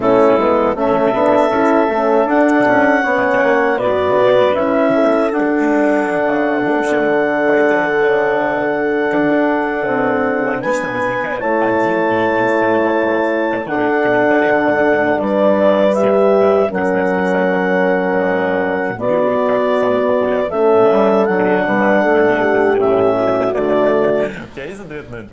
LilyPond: <<
  \new Staff \with { instrumentName = "clarinet" } { \time 4/4 \tempo 4 = 79 a'4 e''2 fis''4~ | fis''4 d''4 e''4 fis''4~ | fis''1~ | fis''2 gis''4 a''4~ |
a''2 fis''2 | d''4 e''4 fis''2~ | fis''4 d''2 e''4 | fis''2 e''4 d''4 | }
  \new Staff \with { instrumentName = "horn" } { \time 4/4 e'4 a'2. | cis''4 b'4. a'4.~ | a'1~ | a'2 b'4 cis''4~ |
cis''2 a'2 | b'2 ais'2~ | ais'4 fis'2 a'4~ | a'8 b'8 a'8 g'4 fis'4. | }
  \new Staff \with { instrumentName = "horn" } { \time 4/4 cis'8 b8 cis'8 d'8 e'8 cis'8 d'4 | cis'4 fis'4 e'4 d'4~ | d'1~ | d'2. e'4~ |
e'2 d'2~ | d'4 g'4 cis'2~ | cis'4 b2 cis'4 | d'2 cis'4 a4 | }
  \new Staff \with { instrumentName = "bassoon" } { \time 4/4 a8 gis8 a8 b8 cis'8 a8 d'8 cis'8 | b8 ais8 b4 cis'4 d'4~ | d'4 d2. | d'4 c'4 b4 a4~ |
a2 d'4 d4 | g2 fis2~ | fis4 b2 a8 g8 | fis8 g8 a4 a,4 d4 | }
>>